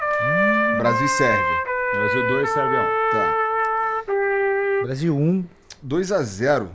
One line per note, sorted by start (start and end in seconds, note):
0.00 0.81 D5
0.84 1.65 C5
1.65 2.43 B4
2.43 4.05 A4
4.08 4.89 G4